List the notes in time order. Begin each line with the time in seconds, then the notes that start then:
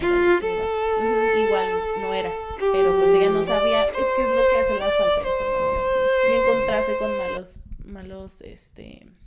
0.01 F4
0.41 A4
2.60 G4
3.46 D5
3.93 C5
4.80 D5
5.23 C5